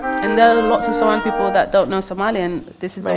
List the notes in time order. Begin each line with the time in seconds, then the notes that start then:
0.00 C4 D#4 G4 G5
0.24 A#3
0.38 G#3 C5 F5
0.79 A#3 D4 A#4
1.20 D#3 A#3 G5